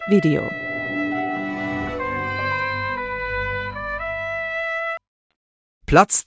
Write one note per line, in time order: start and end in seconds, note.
0.00 1.99 E5
1.99 2.96 C5
2.96 3.71 B4
3.74 3.99 D5
3.99 4.97 E5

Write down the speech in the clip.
Video. Platz